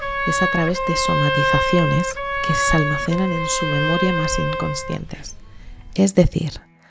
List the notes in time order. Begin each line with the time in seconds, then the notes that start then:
0.00 C#5
0.73 C5
2.15 C#5
3.09 C5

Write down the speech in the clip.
es a través de somatizaciones que se almacenan en su memoria más inconscientes. Es decir,